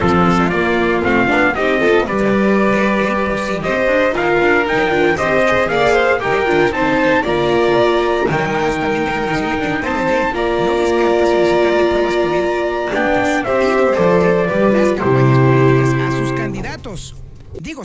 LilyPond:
<<
  \new Staff \with { instrumentName = "trumpet" } { \time 4/4 \tempo 4 = 116 a'4 d''4 f''4 dis''4 | d''2. dis''4 | f''4 g''4 dis''4 f''4 | g''4 a''4 ais''2 |
g''2. a''4 | ais''1~ | ais''4 g''4 e''4 d''4~ | d''4 c''2. | }
  \new Staff \with { instrumentName = "violin" } { \time 4/4 f'2. g'8 a'8 | b'2. c''4 | ais'2 c''4 d''8 c''8 | ais'4 c''4 d''2 |
ais'2. c''4 | d''1~ | d''2 c''2 | b'4 g'2. | }
  \new Staff \with { instrumentName = "viola" } { \time 4/4 c'4 ais4 c'8 d'8 dis'8 f'8 | g'1 | f'4 dis'8 f'8 g'8 gis'4. | g'8 f'8 dis'4 f'2 |
dis'1 | f'1~ | f'4 d'4 g'4 a'4 | g'8 f'8 e'2. | }
  \new Staff \with { instrumentName = "double bass" } { \time 4/4 f4 ais4 a8 b8 c'4 | g2. c'8 d'8 | dis'8 d'8 dis'8 d'8 c'4 ais4 | dis'8 d'8 c'4 ais2 |
dis2 dis'8 d'8 c'4 | ais1~ | ais4 b4 c'4 f4 | g4 c2. | }
>>